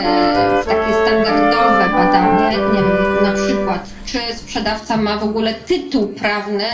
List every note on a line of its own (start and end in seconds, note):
0.00 0.65 D4
0.00 0.31 F4
0.00 0.33 A4
0.00 0.63 F5
0.32 0.63 G4
0.32 0.65 B4
0.65 1.27 A3
0.65 1.89 A4
0.65 1.27 C#5
0.65 1.25 E5
1.25 1.57 D4
1.25 2.20 D5
1.25 1.87 F5
1.57 1.88 C4
1.89 2.19 B3
1.89 2.50 D4
1.89 2.53 G5
2.19 2.50 A3
2.19 2.52 C5
2.50 3.77 G3
2.50 3.75 G4
2.50 3.77 B4
2.50 3.78 D5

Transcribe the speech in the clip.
w takie standardowe badanie, nie wiem, na przykład, czy sprzedawca ma w ogóle tytuł prawny